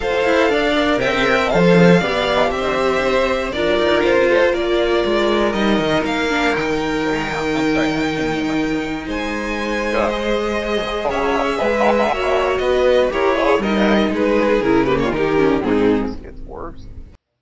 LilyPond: <<
  \new Staff \with { instrumentName = "violin" } { \time 4/4 \tempo 4 = 119 f''2 g''4 f''4~ | f''4 e''2 d''4 | c''4 d''2 dis''4 | f''4 g''2.~ |
g''2 gis''2 | dis''2 e''2~ | e''4 dis''4 cis''4 dis''4 | b'4 ais'8 b'16 cis''16 ais'4 gis'4 | }
  \new Staff \with { instrumentName = "violin" } { \time 4/4 c''4 d''4 e''4 c''4 | d''4 c''2 ais'4~ | ais'8 a'8 ais'2.~ | ais'1~ |
ais'2 c''2~ | c''2 cis''4 b'4 | cis''4 b'4 ais'8 gis'8 ais'4 | gis'4. g'16 f'16 g'4 dis'4 | }
  \new Staff \with { instrumentName = "viola" } { \time 4/4 a'4. ais'4. a'4 | g'2. f'4~ | f'2. dis'4~ | dis'8 d'8 dis'2.~ |
dis'1 | gis'1 | fis'2 g'8 gis'8 dis'4~ | dis'4 e'8 ais8 dis'8 cis'8 c'4 | }
  \new Staff \with { instrumentName = "cello" } { \time 4/4 f'8 e'8 d'4 c'4 f4 | b4 c'2 d'8 dis'8 | f'4 ais4 gis4 g8 dis8 | ais4 dis2.~ |
dis2 gis2~ | gis2 cis'4 gis4 | ais4 b4 e'4 g4 | gis4 cis4 dis4 gis,4 | }
>>